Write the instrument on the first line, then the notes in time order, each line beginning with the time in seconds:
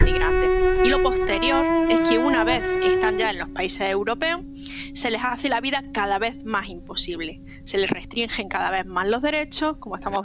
cello
0.02 F#4
1.28 E4
2.58 F#4
3.22 C#4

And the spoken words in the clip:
migrantes. Y lo posterior es que una vez están ya en los países europeos, se les hace la vida cada vez más imposible. Se les restringen cada vez más los derechos, como estamos